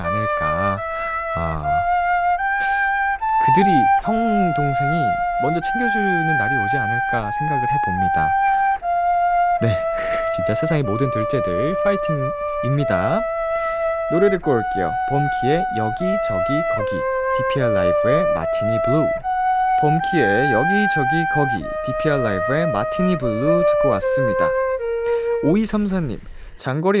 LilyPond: \new Staff \with { instrumentName = "flute" } { \time 4/4 \tempo 4 = 75 d''4 e''4 f''4 g''4 | a''8 g''8 f''2 g''4~ | g''4 gis''4 g''4 f''4 | e''4. d''2~ d''8 |
e''2 fis''2 | e''4 c''4 d''4 e''4 | fis''4 g''2 dis''4~ | dis''4 d''4 c''4 ais'4 | }